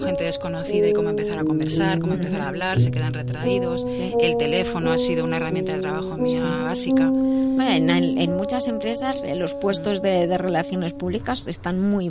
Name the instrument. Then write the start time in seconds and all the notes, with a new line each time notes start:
tuba
0.00 C#4
0.67 G#3
1.36 D#3
1.73 E3
2.04 F#3
2.75 B2
3.42 B3
4.11 A#3
4.82 B3
5.49 F#3
6.18 B3
6.86 C4
8.24 C#4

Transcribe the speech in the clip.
gente desconocida y cómo empezar a conversar, cómo empezar a hablar, se quedan retraídos. Sí. El teléfono ha sido una herramienta de trabajo mía Sí. básica. En, en muchas empresas eh, los puestos de, de relaciones públicas están muy